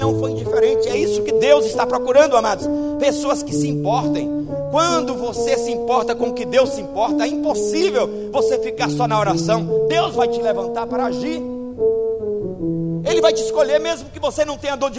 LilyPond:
\new Staff \with { instrumentName = "tuba" } { \time 4/4 \tempo 4 = 138 a,4 a4 gis4 a4 | b4 cis'4 d'2 | d4~ d16 d'4 cis'4 b8.~ | b16 ais2 b4 cis'8.~ |
cis'16 d'4 gis2 a8.~ | a16 d4 e4 a4 ais8.~ | ais4 b2 a4 | gis8 fis8 e4 a2 | }